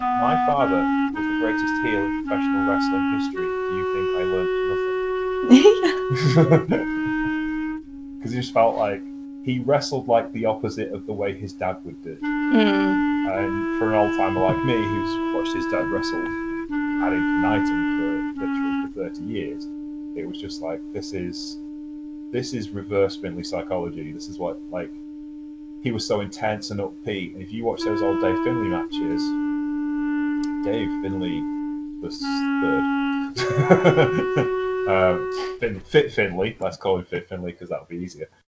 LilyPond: \new Staff \with { instrumentName = "clarinet" } { \time 4/4 \tempo 4 = 54 b8 cis'8 dis'4 cis'4 fis'4~ | fis'2 dis'4 cis'4~ | cis'2. d'4 | e'2. d'4~ |
d'8 cis'8 d'2.~ | d'1~ | d'4 e'4 d'2~ | d'4 cis'4 fis'2 | }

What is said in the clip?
my father was the greatest heel in professional wrestling history. Do you think I learnt nothing? Because he just felt like he wrestled like the opposite of the way his dad would do. Mm. And for an old timer like me, who's watched his dad wrestle ad infinitum for literally for thirty years, it was just like this is this is reverse Finlay psychology. This is what like he was so intense and upbeat. And if you watch those old Dave Finlay matches, Dave Finlay was third. um, fin- Fit Finlay, let's call him Fit Finlay because that'll be easier.